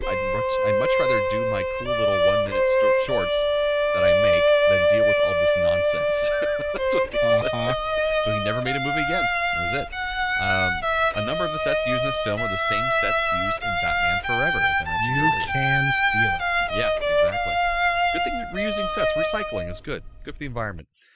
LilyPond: \new Staff \with { instrumentName = "violin" } { \time 4/4 \tempo 4 = 97 c''2. d''4 | c''4 d''2.~ | d''2. c''8 d''8 | dis''2 f''2 |
fis''4. e''8 dis''2 | e''2 f''4 g''4 | a''4 g''4. f''8 dis''8 d''8 | f''2 dis''2 | }